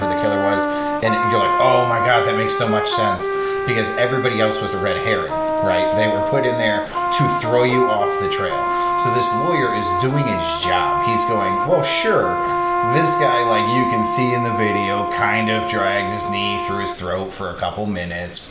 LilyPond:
\new Staff \with { instrumentName = "trombone" } { \time 4/4 \tempo 4 = 113 d'2 f'2 | g'4 gis'8 f'8 g'2~ | g'2 dis'2~ | dis'4 f'4 dis'8 f'8 g'4 |
f'2. e'4 | f'2 e'4 f'4~ | f'1~ | f'1 | }